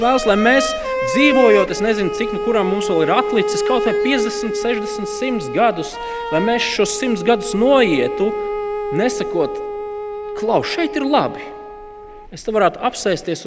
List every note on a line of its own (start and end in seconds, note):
0.00 0.83 D#5
0.83 1.67 C5
1.68 5.91 G#4
5.92 6.76 A#4
6.76 12.25 G#4